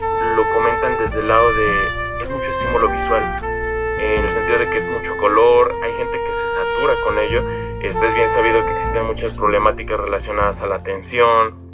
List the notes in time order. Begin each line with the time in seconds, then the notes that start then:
0.00 A4
1.10 D5
2.28 C5
2.85 G4
3.41 A4
5.69 A#4
7.93 A4